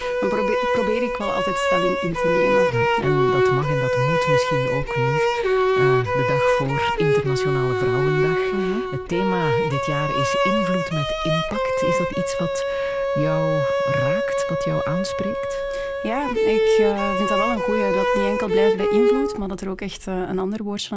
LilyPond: \new Staff \with { instrumentName = "violin" } { \time 4/4 \tempo 4 = 99 b'2 cis''4. b'8~ | b'8 ais'8 fis'4 b'2 | ais'4 fis'4 b'4 ais'8 gis'8 | fis'2. ais'4 |
cis''2 dis''4 c''4 | cis''1~ | cis''2~ cis''8. b'16 a'4 | cis''4 b'4. a'8 gis'4 | }